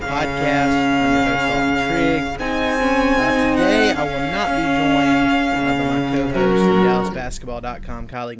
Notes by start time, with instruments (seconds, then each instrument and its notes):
0.00 cello C#3, viola C#4, violin G#4 F5
2.39 cello C4, viola D#4, violin G#5
2.81 viola C#4
3.20 viola D#4
3.56 violin F#5
3.94 cello C#4, viola C#4, violin F5
5.54 cello C#3
6.33 cello F#3, violin F#4 A#4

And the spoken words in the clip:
Podcast. I'm your host, Alton Trigg. Uh, today, I will not be joined uh, by my co host and DallasBasketball.com colleague,